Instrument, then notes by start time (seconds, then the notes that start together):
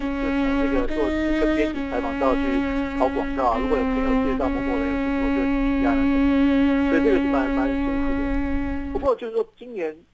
viola
0.00 C#4
0.89 D#4
1.74 C#4
3.53 C4
4.41 C#4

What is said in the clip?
就从这个做去跟编辑采访到去跑广告啊，如果有朋友介绍某某人有兴趣，我就会去提案啊什么。所以这个是蛮蛮辛苦的。不过就是说，今年